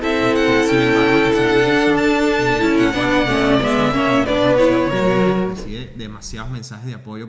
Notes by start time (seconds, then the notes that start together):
0.00 C4 E4 A4 E5
0.35 F#5
0.66 C#4 G5
1.34 D4 F#5
1.64 D4
1.96 A5
2.59 C#4 E4
2.77 F#5
2.93 B3 D4 D5
3.26 A3 C#4
3.60 G#3 B3 E5
3.91 A#3 C#4 C#5
4.25 B3 D4 B4 D5
4.56 E4 C#5
4.88 F#3 F#4 A#4